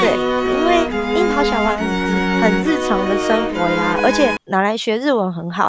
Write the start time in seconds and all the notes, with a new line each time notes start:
0.00 B3 F#4 D#5
0.47 A#3
0.90 G#3 G#4 F5
1.77 F#3 C#4 A#4 F#5
2.63 B3 D#4 F#4 D#5
3.07 A#3
3.50 G#3 B4 F5
3.96 G#5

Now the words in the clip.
对，因为樱桃小丸子很日常的生活呀，而且拿来学日文很好。